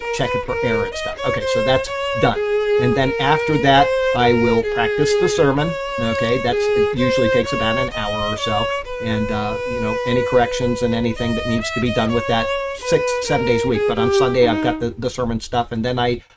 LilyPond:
\new Staff \with { instrumentName = "violin" } { \time 4/4 \tempo 4 = 129 ais'8 b'8 ais'4 dis''8 cis''8 c''4 | cis''4 gis'4. ais'4. | c''4 ais'4 gis'2 | cis''2 gis'4 c''4 |
cis''4 dis''4 cis''4 b'4~ | b'1 | dis''4 e''8 dis''8 cis''4. b'8~ | b'8 ais'4 gis'8 g'4 dis'4 | }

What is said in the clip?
check it for error and stuff. Okay, so that's done. And then after that, I will practice the sermon. Okay, that's it usually takes about an hour or so. And, uh, you know, any corrections and anything that needs to be done with that six, seven days a week. But on Sunday, I've got the, the sermon stuff. And then I,